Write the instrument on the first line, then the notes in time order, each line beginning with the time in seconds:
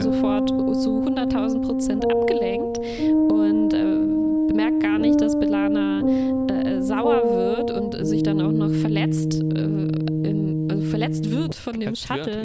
tuba
0.00 C4
1.99 A#3
2.98 D#4
5.00 D4
6.00 C4
7.00 A#3
7.98 D#3